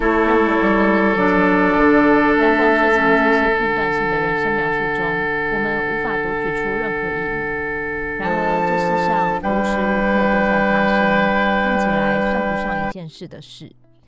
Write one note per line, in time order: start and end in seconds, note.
0.00 0.58 A3
0.00 1.16 E4
0.00 9.39 A4
0.00 1.16 C#5
0.60 1.16 G3
1.16 1.75 F#3
1.16 2.93 D4
1.16 2.34 D5
1.77 2.36 D3
2.36 3.53 A3
2.36 3.55 E5
2.93 3.51 C#4
3.51 8.23 D3
3.51 12.92 D4
3.51 8.23 F#5
8.23 9.40 F3
8.23 9.40 A5
9.41 12.92 G3
9.41 12.92 B4
9.41 12.92 G5